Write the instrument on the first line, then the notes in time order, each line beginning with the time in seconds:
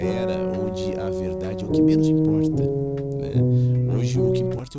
tuba
0.00 F#3
1.69 D#3
2.54 C#3
3.34 B2
4.15 F#3